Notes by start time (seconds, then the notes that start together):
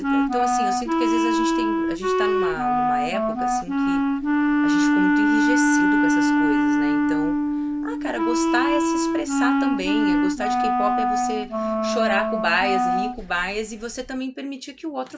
0.00 C#4
0.28 B3
0.85 E4
1.99 F#4
2.54 B3
3.09 A3
3.34 B3
3.66 C#4
4.21 D4
8.14 E4
9.24 C#4
9.81 D4
10.35 B3
11.48 A3
12.59 B3